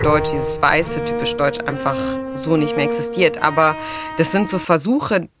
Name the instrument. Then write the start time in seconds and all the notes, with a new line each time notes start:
double bass
0.02 D#3
0.85 A#3
1.71 C4
2.55 A#3
3.38 D#4